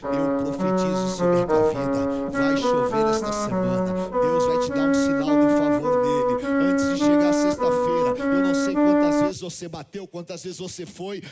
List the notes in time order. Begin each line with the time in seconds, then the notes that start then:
0.03 C#3
0.58 F#3
1.17 F3
1.47 D#3
1.72 C#3
2.32 C#4
2.61 B3
2.90 A3
3.20 G#3
3.50 F#3
4.11 B3
4.68 C#4
5.25 D4
5.81 B3
6.41 C#4
6.98 D4
7.57 B3
8.17 C#4
8.73 D4